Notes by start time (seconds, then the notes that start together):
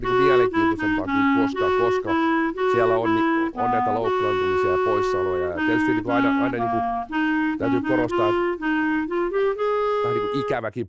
0.02 F#4
0.50 E4
0.76 D#4
1.04 C#4
1.52 F#4
2.04 E4
2.53 F#4
3.00 E4
3.54 B3
4.01 F#4
5.53 D#4
6.04 C#4
6.55 A#3
7.09 D#4
7.57 C#4
7.81 D#4
8.08 F4
8.58 D#4
9.07 F4
9.30 G4
9.55 G#4